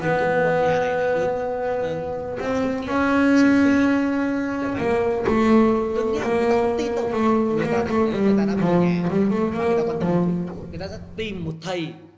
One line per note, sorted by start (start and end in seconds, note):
0.00 2.38 B3
2.39 2.87 C4
2.87 4.77 C#4
4.77 5.25 A#3
5.27 6.22 A3
6.22 7.13 A#3
7.13 7.60 A3
7.63 7.87 A#3
7.88 8.12 A3
8.12 8.60 G3
8.61 9.08 F3
9.10 9.30 G3
9.30 9.53 A3
9.53 10.01 A#3
10.01 10.49 F3